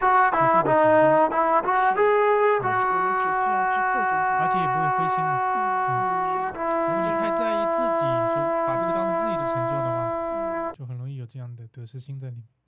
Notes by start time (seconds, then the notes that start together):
0.01 F#4
0.32 E4
0.66 D#4
1.30 E4
1.64 F#4
1.96 G#4
2.62 F#4
6.54 E4